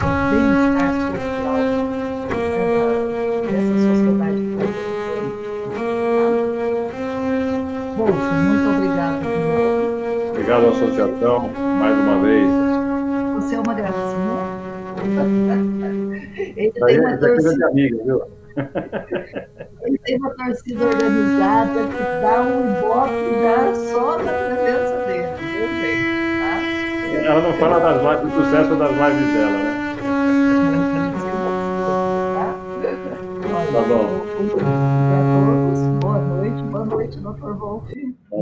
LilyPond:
\new Staff \with { instrumentName = "double bass" } { \time 4/4 \tempo 4 = 52 cis'4 c'4 ais4 g4 | gis4 ais4 c'4 cis'4 | ais4 c'4 cis'2 | fis4 g4 gis2~ |
gis2 cis'4 b4 | ais4 b4 e'2 | b8 cis'8 d'4 cis'4 fis4~ | fis4 gis4 cis2 | }